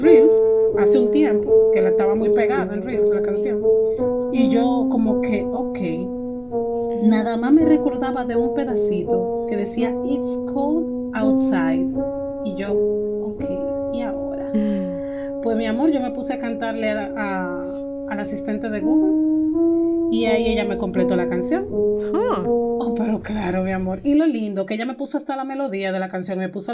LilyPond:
\new Staff \with { instrumentName = "tuba" } { \time 4/4 \tempo 4 = 83 a4 gis4 a4 gis8 fis8 | gis4 a8 b8 c'4 b4~ | b4 ais4. b4 ais8 | gis8 ais4 b2 c'8~ |
c'8 cis'4 gis4 cis'4.~ | cis'1~ | cis'2 dis'4 e'4 | ais4 b4 gis4 ais4 | }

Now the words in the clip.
Reels hace un tiempo, que la estaba muy pegada en Reels la canción. Y yo como que, ok, nada más me recordaba de un pedacito que decía, It's cold outside. Y yo, ok, ¿y ahora? Mm. Pues mi amor, yo me puse a cantarle a- a- al asistente de Google y ahí ella me completó la canción. Huh. Oh, pero claro, mi amor. Y lo lindo, que ella me puso hasta la melodía de la canción, me puso